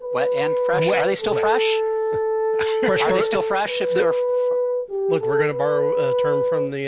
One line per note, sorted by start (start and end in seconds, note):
0.00 1.19 B4
1.19 3.64 A4
3.65 4.88 B4
4.88 5.19 G4
5.19 5.50 A4
5.50 6.72 B4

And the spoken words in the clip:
wet and fresh. Wet, Are they still wet. fresh? fresh Are they still fresh if they're? Fr- Look, we're going to borrow a term from the,